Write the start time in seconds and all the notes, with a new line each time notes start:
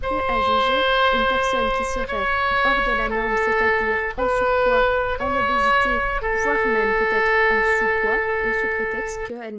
0.02 C5
2.07 C#5
3.09 A4
4.17 B4
5.18 C#5
6.21 A4